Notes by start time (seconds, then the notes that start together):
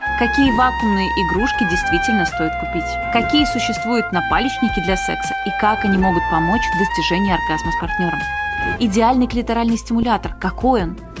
0.00 G#5
0.45 A#5
1.38 G#5
1.83 G5
2.31 F5
4.12 G5
6.00 A5
6.89 A#5
7.87 G#5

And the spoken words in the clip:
Какие вакуумные игрушки действительно стоит купить? Какие существуют напалечники для секса и как они могут помочь в достижении оргазма с партнером? Идеальный клиторальный стимулятор, какой он?